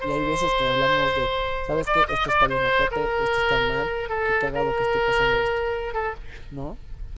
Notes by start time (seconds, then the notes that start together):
0.00 C5
1.86 D5
2.08 D#5
2.27 D5
2.49 C5
2.91 A#4
4.09 A4
4.54 A#4
5.94 A4